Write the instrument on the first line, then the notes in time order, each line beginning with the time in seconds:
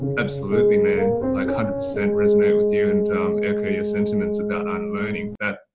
tuba
0.00 C#3
0.50 G#3
0.97 A#3
1.22 C4
1.46 C#4
1.94 G#3